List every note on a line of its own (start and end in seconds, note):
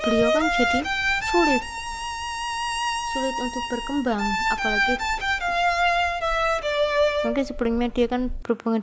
0.00 0.40 D#5
0.40 0.81 F5
0.84 1.21 G5
1.21 1.61 A5
1.61 4.14 A#5
4.18 4.57 A5
4.57 4.98 G5
4.99 5.19 A5
5.20 5.40 G5
5.40 6.20 F5
6.20 6.61 E5
6.62 7.43 D5